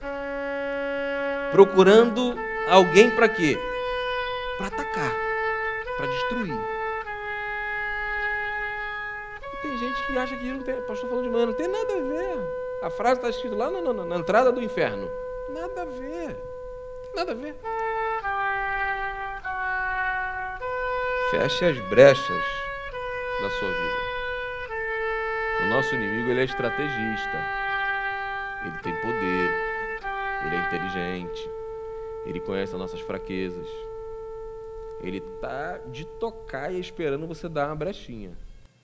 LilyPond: \new Staff \with { instrumentName = "oboe" } { \time 4/4 \tempo 4 = 51 cis'2 a'4 b'4 | a'4 b'8 a'8 gis'2 | cis''4 b'2.~ | b'2. a'8 g'8~ |
g'8 fis'4 b'4 cis''4 b'8~ | b'4 a'4. g'4.~ | g'8 a'4 g'4 a'4.~ | a'1 | }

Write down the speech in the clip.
procurando alguém para quê? Para atacar, para destruir. E tem gente que acha que não tem, pastor falando de manhã, não tem nada a ver. A frase está escrita lá na, na, na entrada do inferno. Nada a ver. Tem nada a ver. Feche as brechas da sua vida. O nosso inimigo ele é estrategista. Ele tem poder. Ele é inteligente. Ele conhece as nossas fraquezas. Ele está de tocar e esperando você dar uma brechinha.